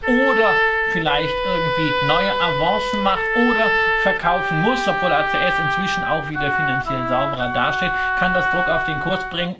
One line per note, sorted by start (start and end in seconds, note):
0.02 1.05 A4
1.05 3.14 B4
3.14 4.20 A4
4.21 6.32 G4
6.34 6.84 F#4
6.84 7.37 E4
7.38 9.48 F#4